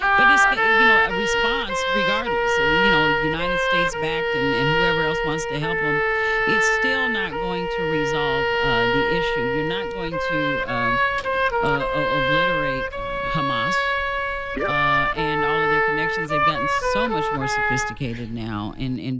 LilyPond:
\new Staff \with { instrumentName = "oboe" } { \time 4/4 \tempo 4 = 107 g'4 a'4 ais'4 c''4 | ais'2 c''4 ais'4~ | ais'2 a'2~ | a'4 ais'2.~ |
ais'2 c''4 cis''4 | c''8 ais'8 c''2 cis''4~ | cis''2 d''4 a'4~ | a'4 d''8 cis''8 b'8 a'8 gis'4 | }